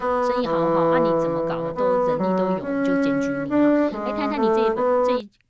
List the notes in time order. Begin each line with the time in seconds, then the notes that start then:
0.00 B3
0.43 E3
1.75 B3
2.18 F#3
2.61 C#4
3.49 D4
3.91 G#3
4.35 A3
4.75 B3